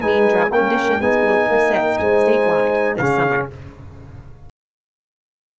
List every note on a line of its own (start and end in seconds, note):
0.00 0.50 G#3
0.00 0.50 D#4
0.00 0.49 B4
0.00 0.50 G#5
0.50 0.99 A#3
0.50 1.02 C#4
0.50 0.99 A#4
0.50 1.01 G5
0.99 1.49 B3
0.99 2.98 D#4
0.99 1.48 G#4
0.99 1.74 G#5
1.48 1.98 A#3
1.48 1.98 A#4
1.74 1.97 G5
1.97 2.97 G#3
1.97 2.98 C5
1.97 2.96 G#5
2.97 3.47 C#3
2.97 3.50 C#4
2.97 3.47 G#4
2.97 3.46 F5